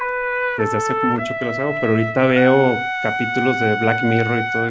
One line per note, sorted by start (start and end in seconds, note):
0.00 0.58 B4
0.58 1.17 A4
1.18 2.35 E5
2.35 4.69 F#5